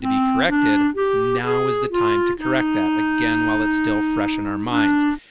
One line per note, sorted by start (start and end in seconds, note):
0.00 0.46 C4
0.46 0.94 D4
0.94 1.41 G4
1.42 1.90 G#4
1.90 2.37 F4
2.38 4.69 D#4
4.69 5.16 D4